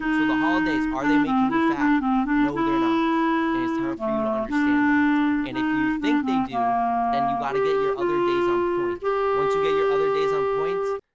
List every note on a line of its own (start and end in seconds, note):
0.00 0.97 D#4
1.00 1.25 D4
1.25 1.49 C4
1.49 1.74 E4
1.76 2.00 D4
2.00 2.25 C4
2.25 2.50 D4
2.53 3.97 E4
3.97 4.47 A3
4.48 5.48 D4
5.50 5.99 D#4
5.99 6.22 D4
6.22 6.47 C4
6.50 7.49 A#3
7.49 7.97 G4
7.97 8.97 F4
9.01 11.00 G4